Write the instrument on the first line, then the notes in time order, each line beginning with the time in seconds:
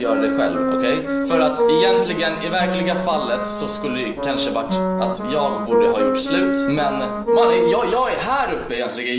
bassoon
0.00 C#4
0.51 C4
1.02 C#4
1.27 C4
1.56 A#3
2.05 G#3
2.58 F#3
3.10 G#3
4.14 C#3
4.68 F#3
5.17 G#3
5.69 A#3
5.96 C4
6.23 C#4
6.75 G#3
7.25 A#3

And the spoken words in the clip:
göra det själv, okej? För att egentligen, i verkliga fallet så skulle det kanske varit att jag borde ha gjort slut. Men man, jag, jag är här uppe egentligen.